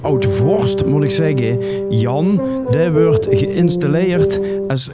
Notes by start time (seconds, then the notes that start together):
0.03 G3
2.35 C4
2.64 B3
2.92 A3
3.26 G3
3.54 F3
4.13 G3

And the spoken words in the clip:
oud-vorst moet ik zeggen, Jan, die wordt geïnstalleerd als